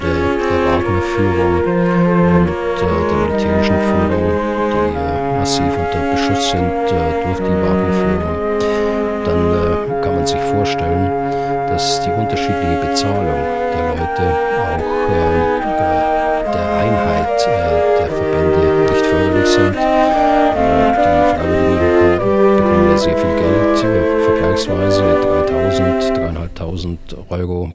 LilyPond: <<
  \new Staff \with { instrumentName = "flute" } { \time 4/4 \tempo 4 = 73 cis''2 c''4 cis''4 | dis''4 c''4 f''2~ | f''4 dis''2. | f''1~ |
f''4 g''4 gis''4 g''4 | f''2 dis''2 | g''4 f''4 dis''4 d''4 | e''8 d''8 c''4 d''4 e''4 | }
  \new Staff \with { instrumentName = "horn" } { \time 4/4 gis'4 ais'4. a'8 ais'4~ | ais'4 gis'2. | ais'2 gis'2~ | gis'1~ |
gis'4 ais'4 gis'4 dis''4~ | dis''4 d''4 ais'2 | dis''4. d''8 g'8 a'8 b'4~ | b'4 a'4 g'2 | }
  \new Staff \with { instrumentName = "viola" } { \time 4/4 f'1 | dis'2 cis'2~ | cis'2 c'2 | cis'1~ |
cis'2 dis'2 | c''4 ais'8 gis'8 g'4. f'8 | dis'8 d'8 c'8 d'8 dis'8 f'8 g'8 f'8 | e'2 d'4 c'4 | }
  \new Staff \with { instrumentName = "cello" } { \time 4/4 cis'8 c'8 ais4 f4 ais8 gis8 | g4 gis4 cis4 cis'4 | ais4 fis4 gis2 | cis2. cis'4 |
b4 ais4 b4 ais4 | gis4 ais4 dis4 dis'8 d'8 | c'8 ais8 a8 b8 c'4 g4 | gis4 a4 b4 c'4 | }
>>